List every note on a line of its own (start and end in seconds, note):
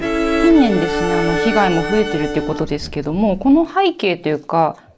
0.00 0.53 C#4
0.00 0.52 E4
0.00 2.65 A4
0.00 0.53 E5
0.52 2.63 D4
0.52 2.65 F#5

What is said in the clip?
近年ですね、あの、被害も増えてるっていうことですけども、この背景というか、